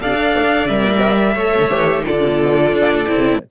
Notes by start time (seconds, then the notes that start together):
0.00 D4 A4 D5 F5
0.67 G3 A#4 E5
1.34 A3 A4 C#5
1.69 G4
2.05 D3 F4 A4 D5
2.72 D4
3.06 C4 E4